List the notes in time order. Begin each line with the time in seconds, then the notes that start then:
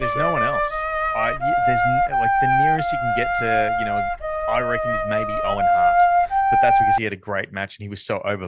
0.00 D5
0.69 D#5
1.39 F5
2.10 G5
2.77 F5
4.20 D#5
5.56 F5
6.29 G5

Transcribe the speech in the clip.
There's show. no one else. I there's like the nearest you can get to you know. I reckon is maybe Owen Hart, but that's because he had a great match and he was so over.